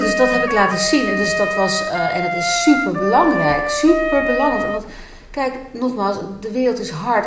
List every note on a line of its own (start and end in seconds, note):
0.00 0.47 D#5
0.47 0.70 C#5
0.70 1.91 D#5
1.94 2.91 F5
2.94 3.86 D5
3.86 4.83 D#5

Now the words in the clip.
Dus dat heb ik laten zien. En, dus dat was, eh, en dat is super belangrijk. Super belangrijk. Want kijk, nogmaals, de wereld is hard.